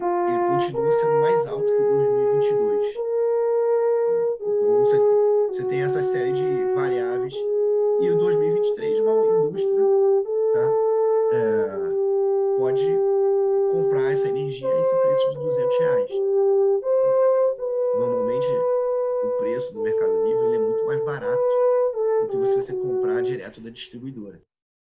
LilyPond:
\new Staff \with { instrumentName = "horn" } { \time 4/4 \tempo 4 = 82 f'4 ais'4 gis'2 | ais'2 gis'4. fis'8~ | fis'2 gis'2 | a'4 g'4 a'2 |
g'1 | c''4 b'4 g'4 c''4 | b'2. a'4~ | a'4 b'4 a'8 g'8 fis'4 | }